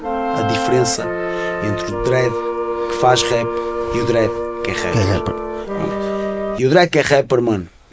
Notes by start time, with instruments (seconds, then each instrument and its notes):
0.00 bassoon A3, clarinet C4, oboe C5, flute F5
0.96 bassoon F3, clarinet F4, oboe A4, flute D#5
1.88 bassoon A#3, oboe A#4, flute D5
4.73 bassoon A3
5.66 bassoon G3, clarinet G4, flute D#5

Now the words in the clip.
a diferença entre o dread que faz rap e o dread que é rapper. Que é rapper. E o Drake é rapper, mano.